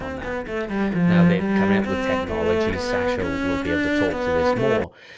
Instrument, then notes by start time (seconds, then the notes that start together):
cello
0.00 C4
0.23 B3
0.46 A3
0.69 G3
0.93 F3
1.38 G3
1.84 C4
2.27 A3
2.74 B3
3.22 C#4
3.65 D4
4.11 B3
4.57 A3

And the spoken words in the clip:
on that. Now they're coming up with technologies, Sasho will be able to talk to this more,